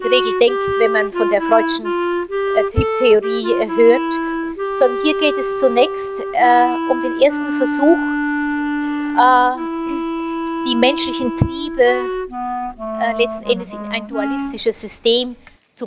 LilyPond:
\new Staff \with { instrumentName = "clarinet" } { \time 4/4 \tempo 4 = 132 fis'4 g'4. f'8 e'4 | f'4 g'4 a'4 g'8 f'8 | e'2 g'2~ | g'2 e'2 |
d'1~ | d'4 e'2.~ | e'2 fis'4 b4 | a4. gis16 fis16 gis4 cis'4 | }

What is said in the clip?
der Regel denkt, wenn man von der Freudschen Triebtheorie äh, hört, sondern hier geht es zunächst äh, um den ersten Versuch, die menschlichen Triebe letzten Endes in ein dualistisches System zu